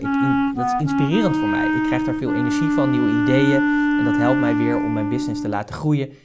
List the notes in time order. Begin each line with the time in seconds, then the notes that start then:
0.00 C#4
0.53 B3
0.83 C#4
1.10 D#4
2.23 D4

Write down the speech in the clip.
Ik in, dat is inspirerend voor mij. Ik krijg daar veel energie van, nieuwe ideeën. En dat helpt mij weer om mijn business te laten groeien.